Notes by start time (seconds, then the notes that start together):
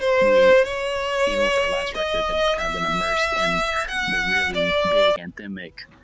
0.00 C5
0.64 C#5
1.94 D#5
2.58 E5
3.88 F#5
4.54 D5